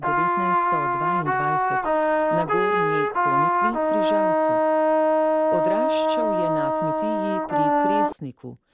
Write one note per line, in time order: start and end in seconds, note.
0.03 1.25 F4
1.25 1.84 F#4
1.84 2.46 D#4
2.48 3.11 G#4
3.14 3.73 F4
3.73 7.48 D#4
7.49 8.11 D4